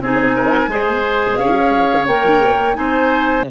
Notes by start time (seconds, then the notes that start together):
0.00 C4 D#4 G#4 G#5
0.35 A#4
0.67 G#3 G#4 C5
1.36 C#4 C#5 F5
2.06 A#3 A#4 G5
2.74 C4 D#4 C5 G#5